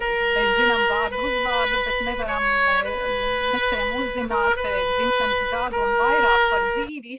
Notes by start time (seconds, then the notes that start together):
0.00 A#4
1.11 B4
2.27 C#5
2.84 B4
4.29 A#4
4.56 B4
5.71 A#4